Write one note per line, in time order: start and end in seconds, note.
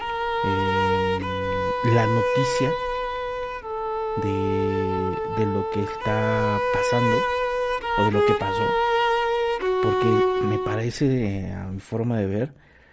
0.00 1.20 A#4
1.22 3.62 B4
3.62 6.01 A4
6.01 7.81 B4
7.81 8.11 A#4
8.12 8.40 G#4
8.40 9.60 A#4
9.60 10.80 F#4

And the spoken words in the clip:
eh, la noticia de, de lo que está pasando o de lo que pasó porque me parece a mi forma de ver